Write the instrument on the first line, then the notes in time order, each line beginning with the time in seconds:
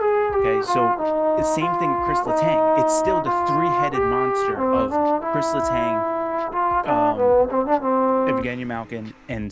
trombone
0.00 G#4
0.31 G4
0.66 F4
0.97 D#4
1.60 F4
2.27 D#4
3.25 F4
3.93 G4
4.56 C4
4.89 D4
5.21 E4
6.52 F4
6.85 D4
7.15 B3
7.50 C4
7.65 D4
7.80 C4